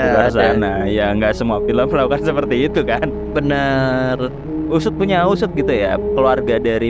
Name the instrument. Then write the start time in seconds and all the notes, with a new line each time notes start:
tuba
0.00 A#3
0.35 G#3
0.74 F#3
1.47 G#3
3.72 C#3
4.43 D#3
5.20 F3
5.54 G3
5.96 G#3